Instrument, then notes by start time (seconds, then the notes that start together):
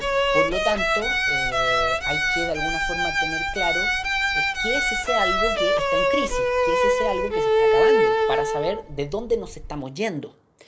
violin
0.00 C#5
0.51 D#5
0.77 E5
1.01 F#5
1.51 E5
2.00 F#5
2.54 G5
3.54 F#5
4.03 G5
4.54 F#5
5.06 E5
5.56 D5
5.78 C#5
6.30 B4
7.29 A4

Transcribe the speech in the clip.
por lo tanto, eh, hay que de alguna forma tener claro eh, qué es ese algo que está en crisis, qué es ese algo que se está acabando, para saber de dónde nos estamos yendo.